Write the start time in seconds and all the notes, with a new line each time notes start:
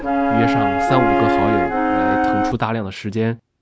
0.00 C#3 C#4 G#4 F5
0.86 C#4 F4
1.68 C4 D#4 F#5